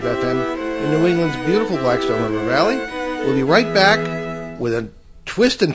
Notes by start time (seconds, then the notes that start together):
0.00 C4 E4 G4 E5
0.31 B3
0.54 A3 C5 F#5
1.14 B3 D#4 B4
1.43 A4
1.71 C4 E4 G4 E5
1.99 B3
2.29 A3 C5 F#5
2.87 B3 D#4 B4
3.17 A4
3.45 E3 B3 G#4 E5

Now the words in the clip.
FM in New England's beautiful Blackstone River Valley. We'll be right back with a twist and